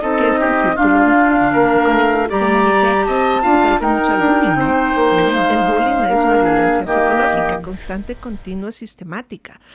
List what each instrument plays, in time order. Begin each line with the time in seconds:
0.00 bassoon C4, clarinet D#4, oboe A4, flute D#5
0.39 oboe G4
0.75 clarinet D4, bassoon D4, oboe F4, flute F5
1.52 bassoon A#3, oboe A#4
1.90 bassoon A3
2.28 bassoon G3, clarinet G4, oboe D5, flute A#5
3.04 bassoon C4, oboe D#5, flute A5
3.41 bassoon D4, clarinet F4, oboe F5
3.80 bassoon D#4, clarinet D#4, oboe A#4, flute G5
4.18 bassoon D4
4.54 bassoon C4, oboe C5
4.95 bassoon A#3
5.32 bassoon G#3, flute F5
6.07 bassoon A#3, clarinet D4, oboe A#4
6.43 oboe G#4
6.84 bassoon D#3, clarinet A#3, oboe G4, flute D#5